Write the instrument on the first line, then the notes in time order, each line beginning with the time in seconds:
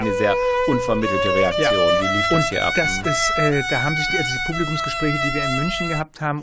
violin
0.01 B4
1.01 C#5
1.51 D5
2.01 E5
2.52 F#5
3.04 E5
3.51 F#5
4.52 E5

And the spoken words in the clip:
eine sehr unvermittelte Reaktion. Ja. Wie lief das und hier ab? Das mhm. ist, äh, da haben sich die, also die Publikumsgespräche, die wir in München gehabt haben